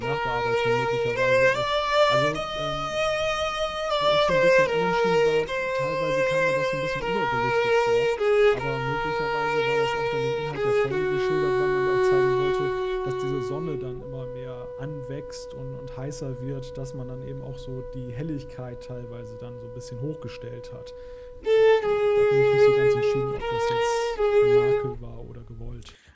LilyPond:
\new Staff \with { instrumentName = "violin" } { \time 4/4 \tempo 4 = 77 ais'4. c''8 d''4 dis''4~ | dis''4 d''8 c''8 ais'4 c''4~ | c''4 ais'4. gis'8 ais'4~ | ais'4. gis'8 fis'2~ |
fis'2 b'2~ | b'1~ | b'2.~ b'8 a'8 | gis'2 ais'4 gis'4 | }